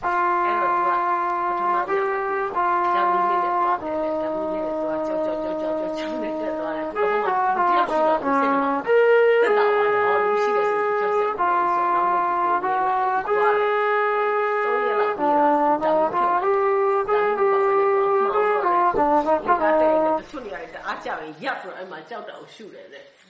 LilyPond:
\new Staff \with { instrumentName = "trombone" } { \time 4/4 \tempo 4 = 95 f'2. g'4 | f'2 dis'2~ | dis'2. gis'8 fis'8 | f'8 dis'8 cis'4 ais'4 gis'4~ |
gis'2 f'2 | fis'4 gis'2. | d'4 dis'8 f'8 g'4 gis'8 g'8~ | g'4 gis'8 f'8 d'8 dis'16 f'16 dis'4 | }